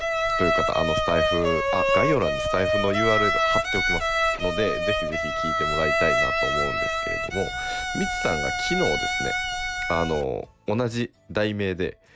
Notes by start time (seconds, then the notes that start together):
0.00 E5
0.72 D#5
1.44 C#5
2.21 D#5
2.93 E5
3.64 F#5
4.00 E5
4.39 D#5
5.12 E5
7.30 F#5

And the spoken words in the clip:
という方あのスタイフあ概要欄にスタイフの URL 貼っておきますのでぜひぜひ聞いてもらいたいなと思うんですけれども ミツさんが昨日ですねあの同じ題名で